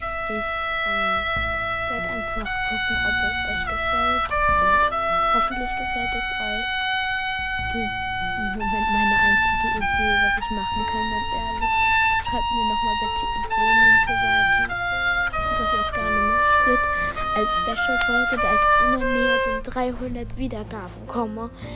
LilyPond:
\new Staff \with { instrumentName = "oboe" } { \time 4/4 \tempo 4 = 98 e''1 | fis''2 e''4 d''4 | e''4 fis''2.~ | fis''2 a''2 |
g''4 ais''2 a''4 | ais''2 a''4 g''4 | f''4 dis''4 d''2 | dis''4 f''4 d''4 c''4 | }